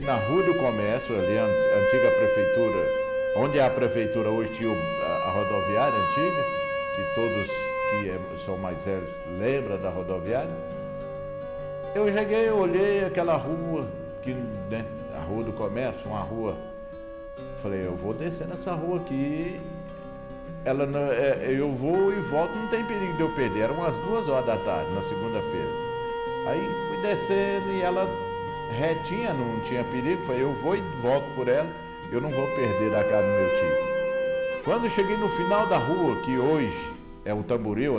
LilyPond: \new Staff \with { instrumentName = "violin" } { \time 4/4 \tempo 4 = 52 cis''4 c''2. | cis''2~ cis''8 c''8 cis''4~ | cis''1~ | cis''1~ |
cis''2. ais'4~ | ais'1~ | ais'1 | c''2 ais'2 | }